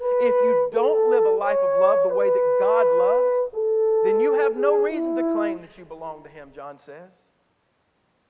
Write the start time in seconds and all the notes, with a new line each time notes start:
0.00 B4
0.72 A4
1.41 C#5
2.10 B4
3.53 A4
4.55 G#4
4.89 E4